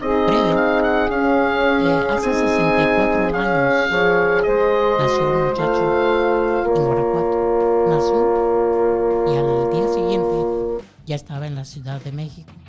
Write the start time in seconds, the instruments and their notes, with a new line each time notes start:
0.00 bassoon C4, horn D#4, saxophone G#4, oboe D#5
0.55 oboe F5
0.82 oboe F#5
1.09 bassoon C#4, horn C#4, oboe F5
2.21 bassoon C4, horn D#4, oboe G#5
3.32 bassoon C#4, horn C#4, oboe F5
3.87 bassoon F3, horn G#4, saxophone C#5
4.42 bassoon G#3, saxophone C5, oboe D#5
4.98 horn F#4
5.55 bassoon A3, horn F4, oboe F5
6.63 bassoon A#3, saxophone A#4, oboe C#5